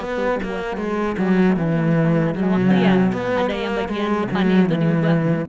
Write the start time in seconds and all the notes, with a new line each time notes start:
0.00 B3
0.43 A#3
0.77 G#3
1.17 F#3
1.56 E3
2.34 F#3
3.12 B3
3.50 A#3
3.88 G#3
4.31 F#3
4.69 E3